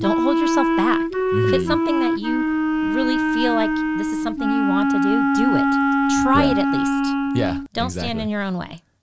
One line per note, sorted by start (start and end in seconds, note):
0.00 1.09 E4
1.09 1.63 F#4
1.63 2.18 E4
2.20 4.35 D#4
4.35 7.62 C#4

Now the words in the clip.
Don't hold yourself back. If it's something that you really feel like this is something you want to do, do it. Try Yeah. it at least. Yeah. Don't stand in your own way.